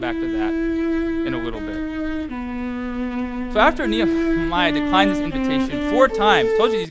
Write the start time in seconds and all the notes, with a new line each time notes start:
0.00 E4
1.54 D#4
2.29 B3
3.83 E4
4.55 D4
5.30 C4
5.70 D4
6.09 A4